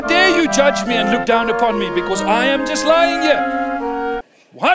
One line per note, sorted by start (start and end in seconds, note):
0.00 0.43 D3
0.00 0.42 A3
0.00 0.43 F4
0.00 0.42 D5
0.43 0.85 G3
0.43 0.86 A#3
0.43 0.84 G4
0.43 0.85 E5
0.84 1.27 F3
0.84 1.26 C4
0.84 1.26 A4
0.84 1.26 F5
1.26 1.68 A#3
1.26 1.89 A#3
1.26 1.68 F4
1.26 2.11 C#5
1.68 2.11 F4
1.68 2.52 A#4
1.89 2.10 G#3
2.11 2.51 G3
2.11 2.93 D#4
2.11 2.53 D#5
2.51 2.93 G#3
2.51 3.80 G#4
2.51 2.97 C5
2.93 4.19 C#4
2.93 3.36 C#4
2.93 3.80 F5
3.36 3.78 C4
3.78 4.20 A#3
3.78 4.21 A#4
3.78 4.21 F#5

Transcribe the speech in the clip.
dare you judge me and look down upon me because I am just lying here? How